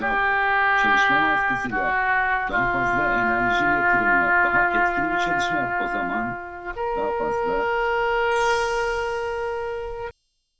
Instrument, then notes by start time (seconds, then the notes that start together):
oboe
0.00 G4
1.70 F#4
2.51 F4
6.76 A#4